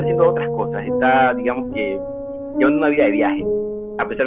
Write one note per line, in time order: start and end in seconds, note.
0.00 0.85 A#3
0.86 1.70 B3
1.71 2.54 C#4
2.54 3.38 D4
3.39 4.20 G#3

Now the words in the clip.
haciendo otras cosas. Está, digamos que, llevando una vida de viaje, a pesar